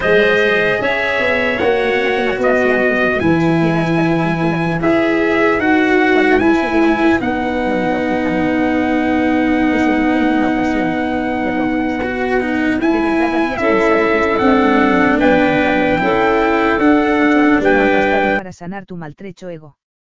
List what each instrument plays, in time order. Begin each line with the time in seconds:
0.00 tuba G#3, cello G#4, clarinet C5, trumpet D#5
0.81 tuba C#4, clarinet C#5, trumpet E5
1.19 tuba B3
1.58 tuba A#3, cello F#4, trumpet F#5
2.38 tuba B3, clarinet B4, trumpet D#5
3.19 tuba E3, cello E4, trumpet G#5
4.80 tuba E4, cello G#4, trumpet E5
5.58 tuba D#4, cello F#4, trumpet F#5
6.39 tuba E4, cello E4, trumpet G#5
7.19 tuba B3, cello D#4, trumpet F#5
12.03 cello F#4
12.40 cello D#4
12.79 tuba E4, cello E4, trumpet G#5
13.57 tuba C#4, clarinet A4, trumpet E5
14.38 tuba C4, cello D4, trumpet F#5
15.19 tuba B3, clarinet B4, trumpet G5
15.98 tuba C#4, cello E4, clarinet A4
16.78 tuba D4, cello D4, trumpet F#5
17.60 tuba G3, clarinet B4, trumpet G5